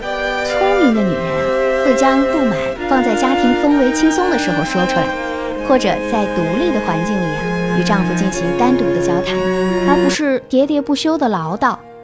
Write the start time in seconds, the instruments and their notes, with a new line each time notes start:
0.00 cello B3, viola G4, violin D5 G5
0.48 violin F5
0.91 cello C4, violin C5 E5
2.75 cello D4, viola F4, violin A#4 F5
3.69 cello D#4, viola D#4, violin G5
4.18 cello D4
4.64 cello C4, violin C5
5.10 cello A#3
5.55 cello G#3, violin G#5
7.39 cello F3, viola G#3
7.86 viola D#4
8.32 cello C#3, viola F4, violin C#5
9.25 cello F#3, viola F#4, violin A#5
9.68 viola F4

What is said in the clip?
聪明的女人啊，会将不满放在家庭氛围轻松的时候说出来，或者在独立的环境里啊，与丈夫进行单独的交谈。而不是喋喋不休的唠叨。